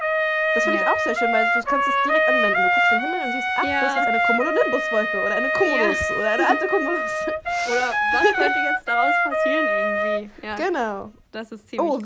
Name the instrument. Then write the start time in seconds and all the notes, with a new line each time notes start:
trumpet
0.00 D#5
1.15 F5
1.66 C#5
2.08 D#5
2.54 F5
2.99 F#5
3.95 F5
4.39 D#5
7.45 F5
7.67 F#5
7.90 G#5
8.33 F#5
8.86 F5
9.30 D#5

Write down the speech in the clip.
Das finde Ja. ich auch sehr schön, weil du kannst es direkt anwenden. Du guckst den Himmel und siehst, ach, Ja. das ist eine Cumulonimbuswolke oder eine Cumulus oder eine alte Cumulus. Oder was könnte jetzt daraus passieren irgendwie? Ja, genau. das ist ziemlich Oh, cool.